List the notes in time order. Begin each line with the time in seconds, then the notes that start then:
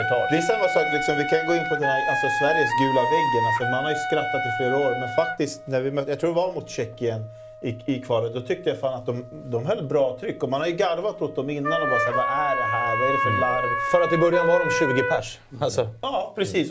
0.00 F#5
1.81 G#5
2.69 A#5
3.61 F#5
5.37 D#5
11.64 D5
12.11 C#5
14.32 B4